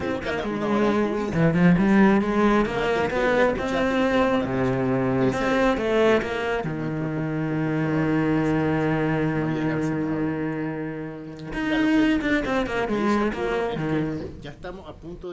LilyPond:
\new Staff \with { instrumentName = "cello" } { \time 4/4 \tempo 4 = 135 c'8 ais8 gis2 e8 f8 | g4 gis4 ais4 b4 | c'2 c2 | c'4 a4 ais4 dis4~ |
dis1~ | dis1~ | dis2 dis'4. d'8 | c'8 ais8 gis4 ais4 dis4 | }